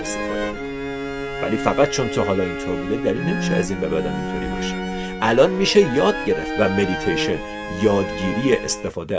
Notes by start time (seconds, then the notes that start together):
0.00 D#4 C5 G#5
0.07 G#3
0.28 F#5
0.52 C#3 C#4 G#4 F5
2.09 C#4
3.15 F3 G#5
3.66 F#3 A#4 F#5
5.25 B3 D#4 B4
5.50 A#3
5.76 B3 G#5
6.06 C#4
6.29 D#4 A#4 G5
6.83 D#3
7.32 G#3 C5 G#5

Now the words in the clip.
استفاده می‌کنیم. ولی فقط چون تا حالا اینطور بوده دلیل نمیشه از این به بعدم اینطوری باشه. الان میشه یاد گرفت و مدیتیشن یادگیری استفاده